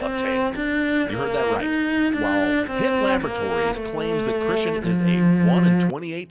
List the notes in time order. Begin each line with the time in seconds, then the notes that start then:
0.00 C4
0.55 D4
1.10 A#3
1.60 D#4
2.13 D4
2.67 C4
3.21 A#3
3.75 A3
4.83 F3